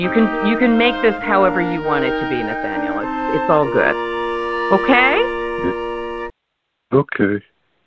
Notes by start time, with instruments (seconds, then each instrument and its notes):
0.00 bassoon C4, clarinet D#4, oboe G4, flute D#5
0.30 bassoon A#3
0.59 bassoon G#3, oboe C5, flute F5
1.20 bassoon A#3, clarinet D4, oboe A#4
1.80 bassoon D#3, clarinet D#4, flute G5
2.39 bassoon D#4
2.72 bassoon D4
3.01 bassoon C4, oboe C5, flute A5
3.60 bassoon A#3, clarinet F4, oboe D5, flute A#5